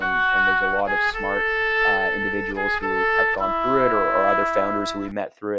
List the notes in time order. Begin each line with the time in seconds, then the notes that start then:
0.00 F#4
0.86 G#4
1.13 A4
2.55 G#4
2.81 A4
3.38 E4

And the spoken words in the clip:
And and there's a lot of smart uh, individuals who have gone through it, or, or other founders who we met through